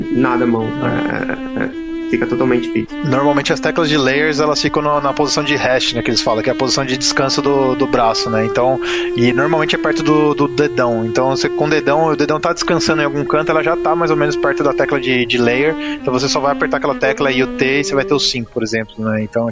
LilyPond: \new Staff \with { instrumentName = "viola" } { \time 4/4 \tempo 4 = 105 e'4 d'4 c'4 e'4~ | e'4 d'4 c'2 | d'2 dis'2 | d'2 g'4 f'4~ |
f'4 e'4 f'2~ | f'2 e'4 f'4~ | f'2. d'4 | c'4. b16 a16 b4 g4 | }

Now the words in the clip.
nada a mão. É, é, é fica totalmente fixo. Normalmente as teclas de layers elas ficam no, na posição de rest, né, que eles falam, que é a posição de descanso do, do braço, né? Então, e normalmente é perto do, do dedão. Então, você com o dedão, o dedão tá descansando em algum canto, ela já tá mais ou menos perto da tecla de, de layer. Então você só vai apertar aquela tecla e o T e você vai ter o 5, por exemplo, né? Então,